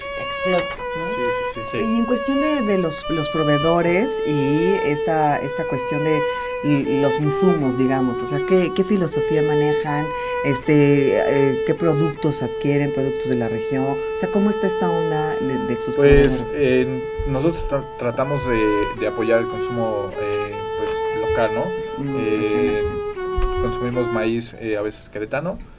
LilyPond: \new Staff \with { instrumentName = "violin" } { \time 4/4 \tempo 4 = 79 cis''4 b'4 cis''2 | d''4 a'2 b'4~ | b'4 a'8 g'8 fis'2 | a'4 b'4 a'4. gis'8 |
a'1~ | a'1 | b'4 fis'4. gis'8 a'4~ | a'4 gis'4. fis'4 f'8 | }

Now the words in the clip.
explota, ¿no? Sí, sí, sí. Sí. Y en cuestión de, de los, los proveedores y esta, esta cuestión de los insumos, digamos, o sea, ¿qué, qué filosofía manejan? Este, eh, ¿Qué productos adquieren, productos de la región? O sea, ¿cómo está esta onda de, de sus Pues proveedores? eh, nosotros tra- tratamos de, de apoyar el consumo eh, pues local, ¿no? Mm, Eh, consumimos maíz eh, a veces queretano,